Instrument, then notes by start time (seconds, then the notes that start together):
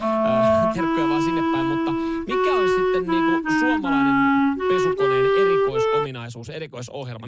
clarinet
0.00 A3
0.75 E4
2.28 F#4
3.04 E4
3.42 D#4
3.80 C#4
4.56 F#4
4.95 G4
5.71 A4